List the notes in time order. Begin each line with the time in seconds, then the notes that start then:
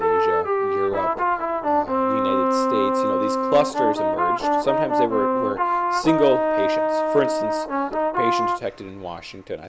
0.00 A4
0.45 G4
0.94 E4
1.18 F4
1.40 E4
1.63 D4
1.87 C4
3.73 D4
3.96 D#4
4.17 F4
4.41 D4
4.66 D#4
4.89 D4
5.09 C4
5.57 F4
6.06 D#4
7.68 C#4
7.92 D#4
8.14 F4